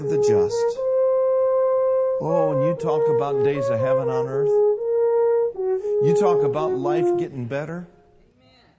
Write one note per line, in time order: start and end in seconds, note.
0.00 0.49 G#4
0.49 0.74 A#4
0.75 2.26 C5
2.26 2.50 C#5
2.50 2.75 C5
2.77 3.26 A#4
3.26 3.52 G#4
3.53 3.78 C#5
3.78 4.02 C5
4.02 4.27 A#4
4.29 4.77 G#4
4.77 5.53 A#4
5.55 5.80 F#4
5.80 6.55 G#4
6.57 6.80 F#4
6.80 7.30 F4